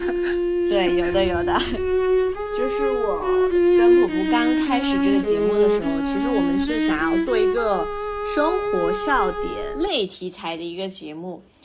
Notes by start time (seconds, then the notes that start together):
0.00 F4
1.74 F#4
2.34 G#4
3.22 F#4
3.50 F4
4.08 D#4
4.66 C#4
5.23 G#3
5.82 C#4
6.67 D#4
7.00 E4
7.27 F#4
7.56 G#4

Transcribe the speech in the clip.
对，有的有的，就是我跟婆婆刚开始这个节目的时候，其实我们是想要做一个生活笑点类题材的一个节目，